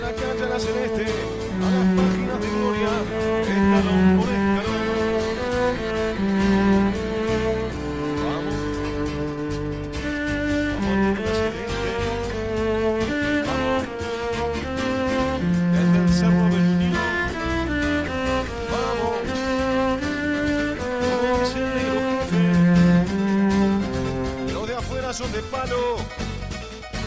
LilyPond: \new Staff \with { instrumentName = "cello" } { \time 4/4 \tempo 4 = 78 a2 fis4 gis4 | a8 g8 fis8 g8 a4 b8 a8 | g4 a4 d2~ | d4 d'4 g8 a8 ais4 |
a4 d'8 c'8 ais4 c'4 | f2 f'8 e'8 d'8 c'8 | ais4 c'4 d'4 b4 | c'4 f4 g4 c4 | }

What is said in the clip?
la calle la celeste, a las páginas de gloria, escalón por escalón. Vamos, vamos arriba a la celeste, vamos, desde el cerro de Unión, vamos. Como dice el negro jefe, los de afuera son de palo.